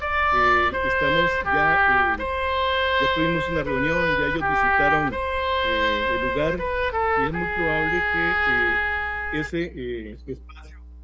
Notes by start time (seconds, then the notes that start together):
0.00 D5
0.72 C5
1.44 G4
2.18 C5
3.65 B4
4.40 G4
5.11 C5
6.58 B4
6.92 A4
7.32 G#4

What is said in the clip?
Eh, estamos ya, ya tuvimos una reunión, ya ellos visitaron el lugar y es muy probable que ese espacio